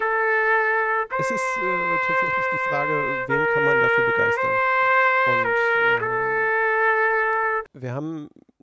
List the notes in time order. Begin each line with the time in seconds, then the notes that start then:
0.00 A4
1.11 C5
3.29 A#4
4.36 C5
5.44 A#4
6.00 A4